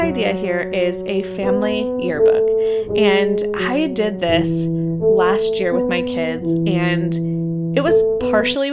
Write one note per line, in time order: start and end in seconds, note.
0.00 1.42 F#3
1.42 2.13 B3
2.16 2.88 A3
2.88 3.57 G#3
3.57 4.28 F#3
4.29 4.99 E3
4.99 5.70 A3
5.70 6.42 B3
6.42 7.84 E3
7.87 8.19 A3
8.19 8.55 B3